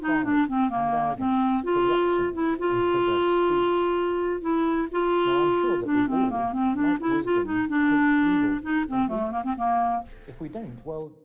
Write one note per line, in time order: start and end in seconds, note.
0.00 0.23 D#4
0.23 0.47 D4
0.47 0.69 C4
0.69 1.15 A#3
1.17 1.63 C4
1.63 2.33 F4
2.33 2.56 E4
2.58 4.41 F4
4.41 4.87 E4
4.91 5.84 F4
5.84 6.07 D4
6.07 6.30 C4
6.30 6.52 A#3
6.52 6.74 C4
6.74 6.98 D4
6.99 7.23 E4
7.23 7.44 F4
7.44 7.67 D#4
7.68 8.61 D4
8.62 8.85 D#4
8.87 9.07 C4
9.07 9.31 A3
9.31 9.42 A#3
9.43 9.55 C4
9.56 10.03 A#3